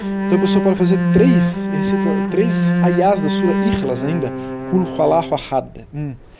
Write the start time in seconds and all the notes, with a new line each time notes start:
0.00 G3
0.78 F3
1.53 G3
2.29 F3
3.06 G3
3.83 C3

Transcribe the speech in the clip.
Então a pessoa pode fazer três, recita três ayahs da Sura Ikhlas ainda. Kul Huallahu Ahad. Um.